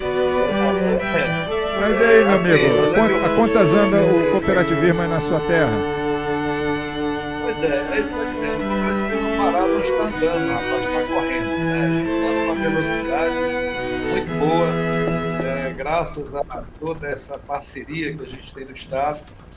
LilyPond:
<<
  \new Staff \with { instrumentName = "violin" } { \time 4/4 \tempo 4 = 122 d''2 g''4 e''4~ | e''4 d''4 e''4 cis''4 | b'4 e''4 fis''2~ | fis''1~ |
fis''4. e''2 b'8~ | b'8 fis''2 gis''4.~ | gis''8 a''4 g''4 fis''4.~ | fis''4 e''2. | }
  \new Staff \with { instrumentName = "violin" } { \time 4/4 b'2 e''8 d''4. | cis''4 a'4 b'4 a'4 | gis'4 a'2.~ | a'1~ |
a'8 b'2 a'4 g'8 | fis'8 b'2.~ b'8~ | b'8 c''4 b'2~ b'8~ | b'8 a'8 gis'2. | }
  \new Staff \with { instrumentName = "viola" } { \time 4/4 fis'4 g'8. a'16 b'4 a'8 g'16 fis'16 | g'4 fis'4 e'2~ | e'2 d'2~ | d'1~ |
d'2~ d'8 cis'4 e'8 | fis'16 e'16 dis'8 e'8 fis'8 dis'8 e'4.~ | e'1 | dis'4 b2. | }
  \new Staff \with { instrumentName = "cello" } { \time 4/4 b4 g8 fis8 g8 e8 a4~ | a4 d4 gis4 a4 | e8 d8 cis4 d2~ | d2.~ d8 d'8 |
cis'8 b8 a8 g4 a4 ais8~ | ais8 b8 cis'8 dis'8 b8 e'4 e8~ | e8 a4 g8 a8 b4. | b,4 e2. | }
>>